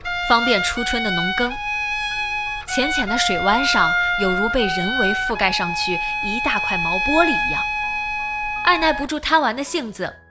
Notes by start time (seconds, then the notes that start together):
0.04 F5
0.76 F#5
1.49 G#5
2.67 F#5
3.06 F5
4.57 F#5
5.34 G#5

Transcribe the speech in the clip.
方便初春的农耕。浅浅的水湾上有如被人为覆盖上去一大块毛玻璃一样。按耐不住贪玩的性子，